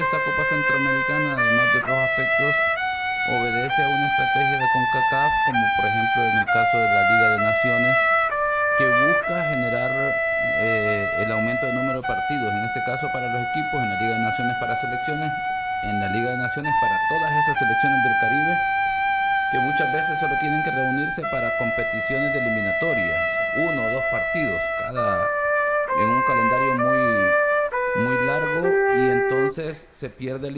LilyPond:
\new Staff \with { instrumentName = "trumpet" } { \time 4/4 \tempo 4 = 65 c''4. d''8 e''4 fis''4 | g''4 a''4 g''4 f''4 | e''4 d''4 e''2~ | e''4 fis''2.~ |
fis''2 a''4 g''4~ | g''2. e''4~ | e''2. d''4 | c''4 d''4 b'4 g'4 | }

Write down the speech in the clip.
esta Copa Centroamericana, además de otros aspectos, obedece a una estrategia de CONCACAF, como por ejemplo en el caso de la Liga de Naciones, que busca generar eh, el aumento del número de partidos, en este caso para los equipos, en la Liga de Naciones para selecciones, en la Liga de Naciones para todas esas selecciones del Caribe, que muchas veces solo tienen que reunirse para competiciones de eliminatoria, uno o dos partidos, cada en un calendario muy muy largo y entonces se pierde el